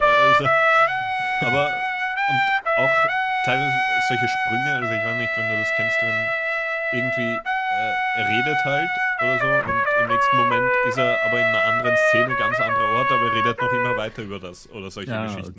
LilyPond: \new Staff \with { instrumentName = "trumpet" } { \time 4/4 \tempo 4 = 137 d''4 e''4 fis''2~ | fis''4 g''4 e''4 fis''4~ | fis''2. e''4~ | e''1~ |
e''4 fis''2.~ | fis''4 e''8 d''8 cis''8 d''8 cis''4 | b'4 e''2 dis''4 | cis''8 dis''16 e''16 cis''2 b'4 | }